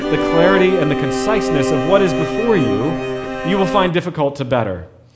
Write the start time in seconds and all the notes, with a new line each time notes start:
0.00 B3 D4 G4 D5
0.64 C4 D#5
1.93 C3
3.25 C4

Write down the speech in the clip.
the clarity, and the conciseness of what is before you, you will find difficult to better.